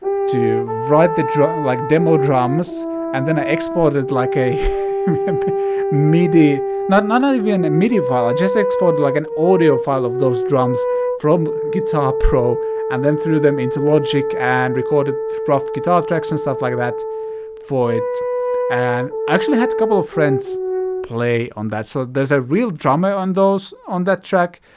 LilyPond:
\new Staff \with { instrumentName = "horn" } { \time 4/4 \tempo 4 = 91 g'4 a'2 g'8 f'8 | e'2 g'2~ | g'2. fis'4 | b'2 ais'4 fis'4 |
b'4 a'2.~ | a'1~ | a'2. b'4~ | b'4 a'4. g'8 fis'4 | }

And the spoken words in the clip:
to write the drum like demo drums and then I exported like a MIDI not not even a MIDI file. I just exported like an audio file of those drums from Guitar Pro and then threw them into Logic and recorded rough guitar tracks and stuff like that for it. And I actually had a couple of friends play on that. So there's a real drummer on those on that track